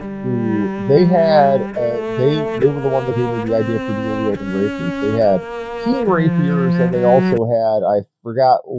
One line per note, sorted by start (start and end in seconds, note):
0.00 1.74 G3
1.74 2.61 A3
2.63 3.47 A#3
3.47 4.34 C4
4.35 5.22 C#4
5.23 6.06 A#3
6.06 6.93 F3
6.93 7.37 F#3